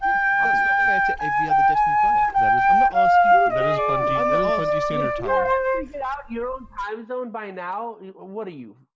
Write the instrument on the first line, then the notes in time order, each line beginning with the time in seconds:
flute
0.00 G5
1.19 G#5
1.48 G5
1.73 G#5
2.33 G5
2.92 F5
3.50 D#5
3.77 D5
5.27 C5